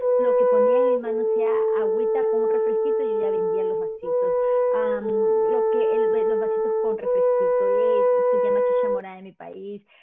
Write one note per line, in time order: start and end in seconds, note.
0.00 1.00 B4
1.03 4.02 A4
4.02 5.01 B4
5.01 7.01 A4
7.01 9.00 B4